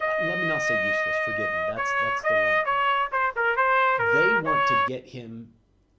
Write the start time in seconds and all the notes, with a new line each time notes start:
0.00 D#5
1.76 C#5
2.23 D#5
2.65 C#5
3.12 C5
3.36 A#4
3.56 C5
3.98 A#4
4.45 C#5